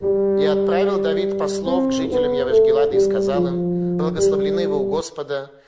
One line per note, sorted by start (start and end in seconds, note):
0.01 1.64 G3
1.64 2.06 C4
2.11 2.48 B3
2.48 2.90 A3
2.92 3.33 G3
3.33 4.16 F3
4.16 5.00 G3